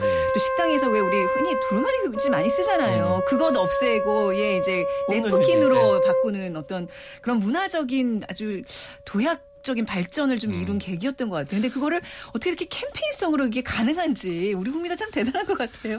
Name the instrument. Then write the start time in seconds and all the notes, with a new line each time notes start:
horn
0.00 C5
2.13 C#5
5.29 C5
6.32 C#5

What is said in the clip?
예. 또 식당에서 왜 우리 흔히 두루마리 휴지 많이 쓰잖아요. 네, 네. 그건 없애고 예 이제 휴지, 네. 바꾸는 어떤 그런 문화적인 아주 도약 적인 발전을 좀 음. 이룬 계기였던 것 같아요. 근데 그거를 어떻게 이렇게 캠페인성으로 이게 가능한지 우리 국민은 참 대단한 것 같아요.